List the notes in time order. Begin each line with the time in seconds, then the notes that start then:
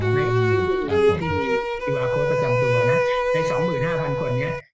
0.01 F#4
0.88 G#4
1.20 A#4
1.79 B4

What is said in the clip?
ในที่ที่ครับมีผมที่มี QR code ประจำตัวนะ ในสองหมื่นห้าพันคนเนี้ย